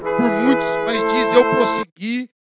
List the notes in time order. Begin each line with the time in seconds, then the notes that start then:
0.00 E3 E4 G#4 B4
0.92 A3 A4 C5